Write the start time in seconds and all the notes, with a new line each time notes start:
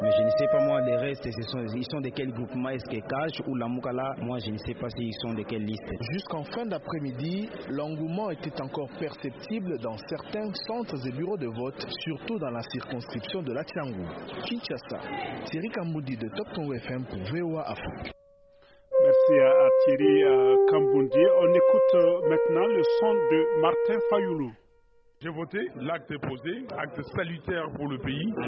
0.00 D#5
1.09 C#5
18.91 C5
19.99 G4
21.10 C5
22.21 A#4